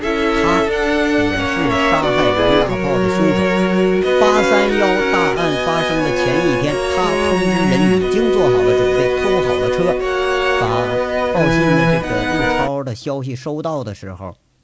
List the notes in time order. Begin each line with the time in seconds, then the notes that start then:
0.00 C#4 E4 A4 E5
0.66 D4 F#5
1.34 A#3 C#4 C#5
1.69 E5
1.99 B3 D4 F#4 D5
2.35 E4 G#4
2.65 F#3 F#4 A#4 C#5
4.02 B3 B4 D#5
4.34 C#4 F5
4.69 D#4 A#4 F#5
4.98 C#4
5.34 B3 D#5 G#5
5.99 F4 C#5
6.66 A#3 F#4 A#5
7.01 G#3
7.35 F#3
8.00 B3 B4 D#5
9.99 A#3 C#5 F#5
10.67 B3 B4 D#5
11.36 E3 E4 G#5
12.01 B3 D#4 F#5
12.38 A#4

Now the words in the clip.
他也是杀害王大炮的凶手。八三幺大案发生的前一天，他通知人已经做好了准备，偷好了车。把报信的这个陆超的消息收到的时候，